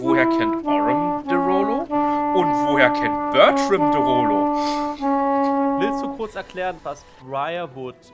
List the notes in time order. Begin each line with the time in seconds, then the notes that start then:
0.00 E4
0.61 D4
1.21 C#4
1.86 D4
3.42 C#4
3.73 D4
4.96 C#4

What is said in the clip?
woher kennt Orem de Rolo und woher kennt Bertram de Rolo? Willst du kurz erklären, was Briarwood